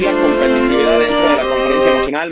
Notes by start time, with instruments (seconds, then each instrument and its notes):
0.00 cello A3, viola D4, violin F4 C5
0.37 viola C4
0.68 viola A#3, cello A#3, violin D5
1.04 viola D4, violin A#4
1.38 cello C4, viola G4, violin C5 D#5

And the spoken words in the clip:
la competitividad dentro de la conferencia nacional,